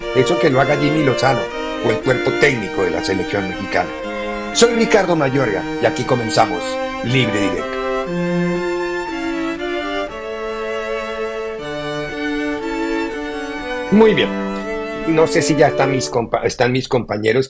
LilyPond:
<<
  \new Staff \with { instrumentName = "violin" } { \time 4/4 \tempo 4 = 119 d''4 f''4 d''4 dis''4 | f''4 g''2. | f''2 g''2~ | g''2. e''4 |
a''2. f''4 | e''2. fis''4~ | fis''4 a''4 fis''2 | e''2~ e''8 d''4. | }
  \new Staff \with { instrumentName = "violin" } { \time 4/4 ais'4 c''4. ais'4 a'8 | ais'2. c''4~ | c''4 ais'2.~ | ais'4 c''4 d''4 c''4~ |
c''2 f''8 e''8 d''4 | cis''2. d''4 | a'2. b'4~ | b'4 a'2. | }
  \new Staff \with { instrumentName = "viola" } { \time 4/4 f'2. dis'4 | f'4 dis'2.~ | dis'4 d'4 dis'2~ | dis'2 d'4 g'4 |
f'2 e'4 f'8 g'8 | a'1 | d'4 e'4 d'2~ | d'2 cis'4 fis'4 | }
  \new Staff \with { instrumentName = "cello" } { \time 4/4 ais4 a4 ais4 c'4 | d'4 dis'4. d'8 c'8 ais8 | gis4 ais4 dis2 | dis'4 c'4 b4 c'4 |
f4 f'4 cis'4 d'4 | a2. d4 | d'4 cis'4 d'8 cis'8 b8 a8 | g4 a2 d4 | }
>>